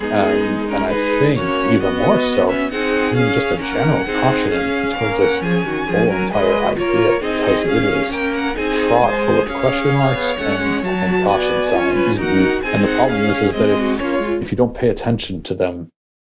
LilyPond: <<
  \new Staff \with { instrumentName = "violin" } { \time 4/4 \tempo 4 = 133 gis'4. ais'8 b'4 cis''4 | dis''4. e''8 fis''4 f''4 | fis''2 f''4. fis''8 | gis''2 dis''4 cis''4 |
dis''4 f''4 g''8 fis''8 gis''4~ | gis''4 f''2 fis''4 | a''4 gis''2 fis''4 | gis''8 fis''8 f''4 dis''4 cis''4 | }
  \new Staff \with { instrumentName = "violin" } { \time 4/4 dis'2 gis'4 fis'4~ | fis'2 gis'2 | ais'4 gis'2 ais'4 | gis'8 fis'8 gis'8 ais'8 b'4 ais'4 |
gis'2 ais'4 gis'4 | c''4 cis''2.~ | cis''4 d''4 cis''8 b'8 ais'4 | gis'2~ gis'8 fis'8 f'4 | }
  \new Staff \with { instrumentName = "viola" } { \time 4/4 b4. cis'8 dis'4 cis'4 | b4. cis'8 dis'4 cis'4~ | cis'4 dis'4 cis'2~ | cis'2 gis'8. fis'16 f'4 |
dis'4 cis'2 dis'4 | gis'2. cis'4 | fis'2 f'4 fis'4 | dis'4 cis'4 c'4 cis'8 f'8 | }
  \new Staff \with { instrumentName = "cello" } { \time 4/4 gis2. ais4 | b2 c'4 cis'4 | ais4 c'4 cis'4 ais4 | f8 dis8 f8 fis8 gis4 ais4 |
c'4 cis'4 ais4 c'4 | gis4 cis'4. b8 a8 gis8 | fis4 b4 cis'4 dis'4 | c'4 cis'4 gis4 ais8 gis8 | }
>>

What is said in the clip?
And and I think even more so, I mean, just a general caution in, towards this whole entire idea because it is fraught full of question marks and and caution signs. Mm-hmm. And the problem is is that if if you don't pay attention to them,